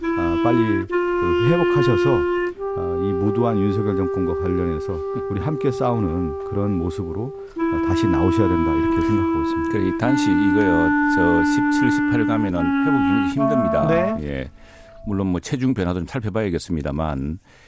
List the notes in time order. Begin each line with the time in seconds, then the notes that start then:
0.00 E4
0.89 F4
2.52 G4
7.56 E4
10.02 D4
12.53 C#4
13.35 A3